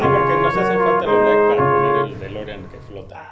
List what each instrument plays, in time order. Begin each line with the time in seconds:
0.00 tuba C#3, trombone F4, horn G#4, trumpet C#5
0.52 tuba F#3, trombone F#4, horn A#4
0.79 trombone F4
1.05 tuba G#3, trombone D#4, horn G#4, trumpet C5
1.56 tuba C#3, trombone F4, trumpet C#5